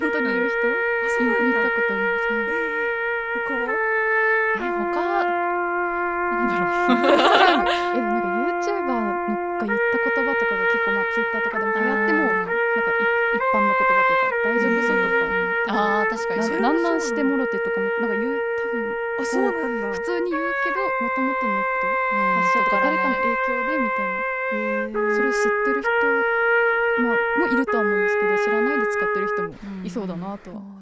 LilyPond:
\new Staff \with { instrumentName = "trumpet" } { \time 4/4 \tempo 4 = 65 ais'1 | a'4 f'2.~ | f'2~ f'8 ais'4.~ | ais'8 a'4 ais'4 c''4 ais'8~ |
ais'4 a'8 ais'2~ ais'8~ | ais'2 cis''8 c''4.~ | c''2. gis'4 | ais'2 gis'2 | }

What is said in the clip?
本当に言う人、あそうなんだ。見たことあります、はい、えー、他は？え他なんだろう。えでもなんか YouTuber のが言った言葉とかが結構まあ Twitter とかでも流行っても なんかい一般の言葉というか大丈夫そうとか、あー確かに。なんなんしてもろてとかもなんか言う多分あそうなんだ。普通に言うけどもともとネットうん発祥とか誰かのね影響でみたいな、それを知ってる人まあもいるとは思うんですけど知らないで使ってる人もいそうだなとは